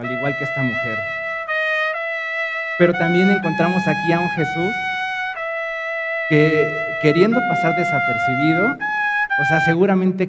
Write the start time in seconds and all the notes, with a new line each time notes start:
0.03 E5
1.47 D#5
1.93 E5
2.92 F#5
3.42 G#5
4.37 F#5
5.35 E5
7.31 F5
8.79 G#5
9.29 G5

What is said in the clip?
al igual que esta mujer. Pero también encontramos aquí a un Jesús que queriendo pasar desapercibido, o sea, seguramente